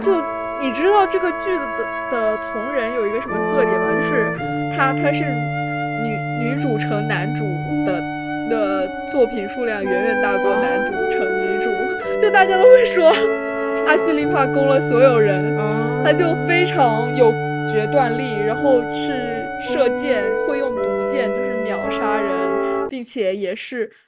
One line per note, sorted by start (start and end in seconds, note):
0.00 3.28 A3
0.00 3.28 E4
0.00 9.82 A4
0.00 3.27 C#5
3.27 3.82 F3
3.27 4.37 A3
3.27 4.36 D5
3.82 4.36 E3
4.37 7.65 D3
4.37 13.10 D4
4.37 6.56 F5
6.56 9.84 F#5
7.67 8.76 D4
8.76 9.80 C#4
9.80 10.89 B3
9.80 10.90 B4
9.80 10.91 G5
10.90 12.02 A3
10.90 11.99 F#4
10.90 12.00 F#5
12.00 13.11 G3
12.00 13.09 B4
12.00 14.19 E5
13.10 14.20 A3
13.10 14.16 C#4
13.10 19.65 A4
14.16 18.57 D3
14.16 21.80 D4
14.16 20.74 F#5
18.58 19.12 D4
19.13 19.67 C#4
19.65 20.18 B3
19.65 21.82 B4
20.18 20.73 A3
20.74 21.83 G3
20.74 22.89 E5
21.81 22.89 A3
21.81 22.89 C#4
21.81 22.37 A4
22.37 22.89 G4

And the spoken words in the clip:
就你知道这个剧的的的同人有一个什么特点吗？就是他他是女女主成男主的。的作品数量远远大过男主成女啊主，就大家都会说阿西利帕攻了所有人，啊，他就非常有决断力，然后是射箭，会用毒箭，就是秒杀人，并且也是，